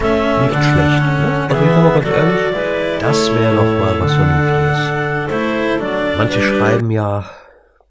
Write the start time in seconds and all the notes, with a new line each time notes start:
0.00 A3 C#4 A4 E5
0.50 D3 D4 F#5
0.99 C#4
1.48 E3 B3 G#4 E5
2.02 F#3 F#4 A4 D5
2.52 G#3 E4 B4
3.01 A3 A4 C#5
3.53 A2
4.01 D3 D4 F#5
5.29 A3 E4 C5
5.78 F#3 D4 D5
6.29 G3 G4 B4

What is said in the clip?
nicht schlecht. Ne? Also ich sage mal ganz ehrlich, das wäre doch mal was Vernünftiges. Manche schreiben ja